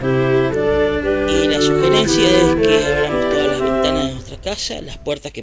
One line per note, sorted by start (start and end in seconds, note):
0.00 0.51 C3
0.00 0.53 E4
0.00 0.49 G4
0.00 0.52 C5
0.49 1.02 F#3
0.49 1.79 D4
0.49 1.00 A4
0.49 1.03 D5
1.02 1.53 G3
1.02 1.54 G4
1.02 1.54 B4
1.53 2.04 D3
1.53 2.04 F#4
1.53 2.06 A4
1.79 2.05 C4
2.04 2.56 E3
2.04 2.57 B3
2.04 2.81 E4
2.04 2.57 G4
2.56 3.07 A3
2.56 2.82 A3
2.56 3.06 C5
2.82 3.07 F4
2.82 3.09 A4
3.06 3.59 B3
3.06 3.32 E4
3.06 4.11 G4
3.06 3.57 D5
3.34 3.58 D4
3.58 4.09 C4
3.58 4.10 C4
3.58 4.09 E5